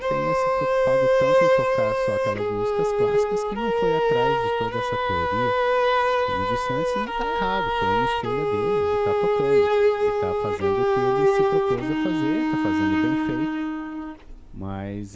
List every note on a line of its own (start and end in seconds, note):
0.00 2.35 C5
2.37 3.55 G#4
3.55 4.71 A#4
4.71 7.06 B4
7.06 8.24 A#4
8.24 10.59 G#4
10.59 11.77 G4
11.80 14.15 D#4